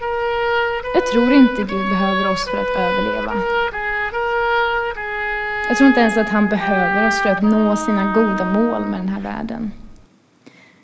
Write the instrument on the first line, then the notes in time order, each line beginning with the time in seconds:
oboe
0.00 A#4
0.83 B4
1.67 C#5
2.46 B4
3.30 A#4
3.71 G#4
4.12 A#4
4.95 G#4
6.59 G4
7.41 D#4